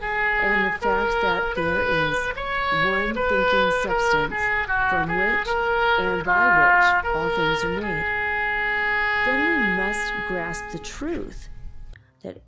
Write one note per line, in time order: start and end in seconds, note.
0.00 0.78 G#4
0.81 1.55 A#4
1.55 2.33 B4
2.36 3.13 C#5
3.15 3.88 B4
3.88 4.27 A#4
4.30 4.67 G#4
4.67 5.06 F#4
5.07 5.45 G#4
5.45 6.23 A#4
6.25 7.03 F4
7.03 7.81 A#4
7.81 10.93 G#4